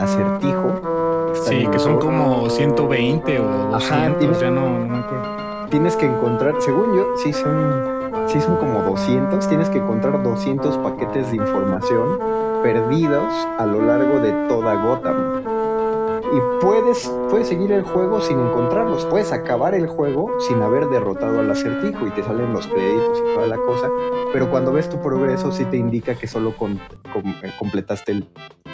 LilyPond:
\new Staff \with { instrumentName = "bassoon" } { \time 4/4 \tempo 4 = 74 g8 fis8 e4 d8 c8 ais,4 | c4 f4 gis4 a4 | b4 c'4 a4 g4~ | g4 c8 gis,8 c'8 b8 a4 |
e'4 d'4 e'8 c'8 a4 | b4 b,4 e2~ | e4 b4 cis'4 gis4 | ais4 b4 f4 fis4 | }